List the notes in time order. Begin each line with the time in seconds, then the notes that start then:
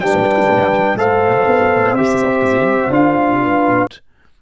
0.00 G3 D4 B4 G5
0.96 A3 A4 C5 F5
1.46 B3
1.92 C4 G4 E5
2.89 D4 F4 F5
3.41 B4